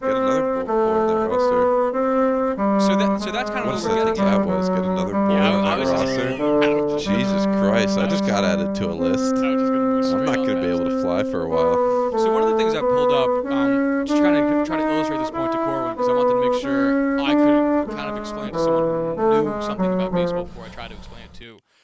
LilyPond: \new Staff \with { instrumentName = "bassoon" } { \time 4/4 \tempo 4 = 94 c'4 a4 b4 c'4 | g4 gis4 a8 g8 fis4 | g4 c4 d4 g4~ | g2 c'2~ |
c'2 b4 a4 | b4 cis'4 d'4 dis'4 | e'4 b4 cis'4 d'4 | gis4 e4 a8 gis8 fis8 f8 | }